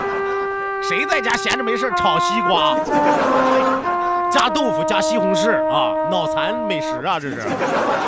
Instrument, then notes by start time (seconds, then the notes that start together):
trombone
0.00 G4
1.90 F4
2.55 D#4
2.88 D4
3.21 C4
3.83 F4
4.47 D#4